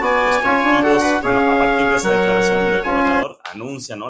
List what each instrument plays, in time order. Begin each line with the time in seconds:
0.00 bassoon B3, trombone F#4, viola D5, trumpet G#5
0.43 bassoon C#4, trombone F4, viola C#5
0.63 bassoon D4
0.82 trombone F#4, viola A4, trumpet F#5
1.01 viola B4
1.21 bassoon C#4, trombone G#4, viola C#5, trumpet F5
2.02 bassoon F#3, trombone A#4, trumpet F#5
2.83 bassoon C#4, trombone F4, trumpet G#5
3.04 viola C5